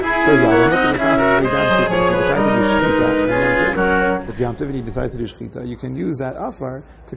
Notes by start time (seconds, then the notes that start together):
0.00 E4 G#4 G#5
0.24 C#4
0.48 A#3 C#5 F#5
0.70 C4 D#4 D#5
0.96 C#4 E4 G#4 E5
1.17 F#4 A#4
1.41 G#3 G#4 C5 D#5
1.68 F#3
1.88 F3 C#5
2.11 B4
2.34 G3 D#4 A#4 D#5
2.59 C#5
2.80 G#3 B4
3.28 C#3 F4 G#4
3.73 F#3 C#4 F#4 A#4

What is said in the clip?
Says Rav, if you decide to do shchita on Yom It's Yom Tiv and you decide to do shchita, you can use that offer to